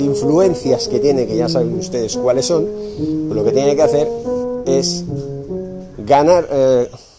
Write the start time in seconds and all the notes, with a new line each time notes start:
0.00 G#3
0.21 A#3
0.40 B3
0.64 A#3
0.85 G#3
1.08 F#3
1.28 E3
1.70 F#3
2.12 B3
2.51 G#3
2.97 D#3
3.37 G#3
3.81 A#3
4.24 B3
4.65 F3
5.07 C#3
5.48 F#3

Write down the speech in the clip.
influencias que tiene, que ya saben ustedes cuáles son, pues lo que tiene que hacer es ganar, eh,